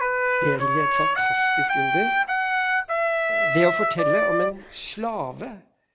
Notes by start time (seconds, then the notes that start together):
0.00 B4
0.59 C#5
1.15 F#5
1.69 G5
2.27 F#5
2.88 E5
3.97 D5